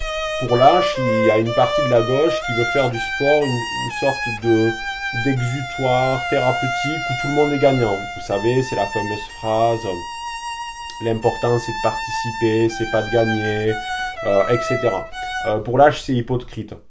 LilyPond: \new Staff \with { instrumentName = "violin" } { \time 4/4 \tempo 4 = 123 dis''4 d''4 c''4 d''4 | dis''4 f''4 g''4 ais''4 | gis''4 g''2 f''4~ | f''1~ |
f''4 a''2 ais''4~ | ais''2. a''4~ | a''2 g''2 | fis''4 e''2 fis''4 | }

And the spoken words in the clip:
Pour Lâche, il y a une partie de la gauche qui veut faire du sport une, une sorte de d'exutoire thérapeutique où tout le monde est gagnant. Vous savez, c'est la fameuse phrase l'important c'est de participer, c'est pas de gagner. Euh, etc. Euh, pour l'âge, c'est hypocrite,